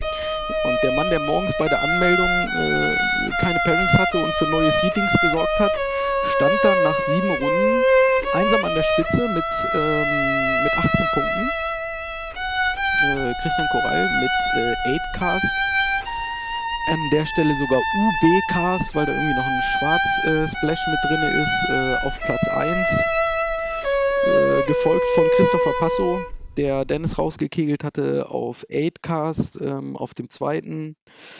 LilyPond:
\new Staff \with { instrumentName = "violin" } { \time 4/4 \tempo 4 = 73 dis''2 f''4 fis''4 | f''4 dis''4 f''8 dis''8 cis''4~ | cis''4 c''4 cis''8 dis''8 e''4~ | e''2. fis''8 g''8 |
fis''2~ fis''8 g''4 ais''8~ | ais''4 a''2 g''4~ | g''4 fis''2 e''4~ | e''4 cis''4 b'2 | }